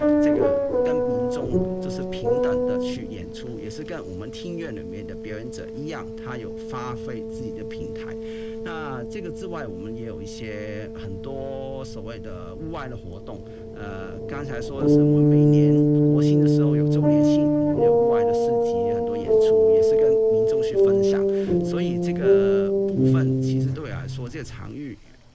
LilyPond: \new Staff \with { instrumentName = "tuba" } { \time 4/4 \tempo 4 = 81 d'8 cis'8 b4 fis4 b4 | a1~ | a1~ | a1~ |
a1 | d2. d'4 | ais2 a2 | g4 f4 g4 c4 | }